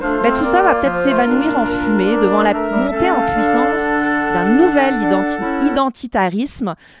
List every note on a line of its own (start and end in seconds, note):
0.00 0.43 A3
0.00 0.21 D4
0.00 2.49 F4
0.00 0.41 C5
0.22 0.62 C4
0.42 0.83 A#3
0.42 0.83 D5
0.62 1.03 A#3
0.83 1.24 F3
0.83 1.23 C5
1.06 1.25 A3
1.23 2.09 A#2
1.23 2.90 D4
1.23 2.05 A#4
2.05 2.51 A#3
2.05 2.47 D5
2.51 2.70 A3
2.51 2.91 A#4
2.51 3.11 E5
2.70 2.91 G3
2.90 3.33 A3
2.90 3.32 C#4
2.90 5.79 A4
3.11 3.73 F5
3.33 4.98 D3
3.33 5.37 D4
3.74 5.79 F#5
4.99 5.40 D4
5.37 5.79 C#4
5.37 5.78 E4